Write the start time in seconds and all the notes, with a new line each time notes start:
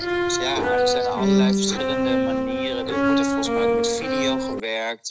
0.00 F4
0.61 B3
1.17 G3
1.75 C4
2.90 C#4
3.45 A#3
4.02 C4